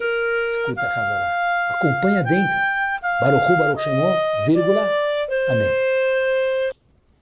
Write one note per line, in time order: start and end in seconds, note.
0.00 0.75 A#4
0.75 2.24 F5
2.24 2.99 G5
3.01 3.75 F5
3.75 4.50 D#5
4.54 5.28 D5
5.28 6.72 C5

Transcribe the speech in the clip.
Escuta a Hazara. Acompanha dentro. Baruchu Baruch Shemo, vírgula, Amém.